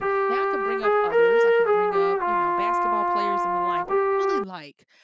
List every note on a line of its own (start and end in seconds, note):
0.01 0.82 G4
0.82 1.10 G#4
1.11 1.66 A#4
1.66 1.92 G#4
1.92 2.20 G4
2.20 3.87 F4
3.89 4.44 G4